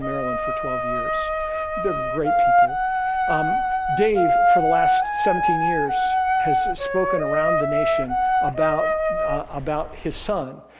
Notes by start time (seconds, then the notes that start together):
0.00 D#5
2.23 F5
2.66 F#5
4.14 F5
4.57 F#5
5.01 G#5
5.86 F#5
6.78 C#5
7.18 D#5
7.61 E5
8.07 F#5
8.54 D#5